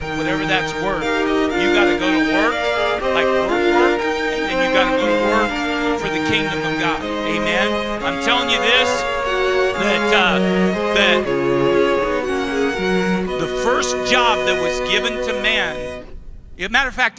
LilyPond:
<<
  \new Staff \with { instrumentName = "violin" } { \time 4/4 \tempo 4 = 120 g''2 f''8 dis''8 f''4 | g''4 f''4 dis''4 f''4 | g''2 f''2 | g''2 dis''2 |
f''2~ f''8 fis''4 f''8~ | f''8 dis''2 cis''4.~ | cis''8 fis''2 dis''4.~ | dis''1 | }
  \new Staff \with { instrumentName = "violin" } { \time 4/4 ais'1~ | ais'8 dis''8 d''4 c''4 ais'4~ | ais'4 c''2 ais'4~ | ais'2 c''2 |
cis''1~ | cis''4. c''4 gis'4.~ | gis'8 fis'8 gis'8 ais'4 b'4.~ | b'1 | }
  \new Staff \with { instrumentName = "viola" } { \time 4/4 dis'2 g'4 f'4 | dis'8 ais'4 gis'8 g'4 f'4 | dis'2. d'4 | dis'2. gis'4~ |
gis'2~ gis'8 fis'4 gis'8~ | gis'8 ais'4 gis'8 fis'8 f'4. | dis'8 cis'4 fis'2~ fis'8~ | fis'1 | }
  \new Staff \with { instrumentName = "cello" } { \time 4/4 dis2 dis'4 d'4 | dis'4 ais4 c'4 d'4 | dis'4 c'4 gis4 ais4 | dis2 gis2 |
cis'4 b4 ais4. gis8~ | gis8 fis4 gis4 cis4 cis'8 | b8 ais4 fis4 b4.~ | b1 | }
>>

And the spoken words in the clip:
whatever that's worth you got to go to work like work work and then you got to go to work for the kingdom of god. Amen? I'm telling you this that uh, that the first job that was given to man as a matter of fact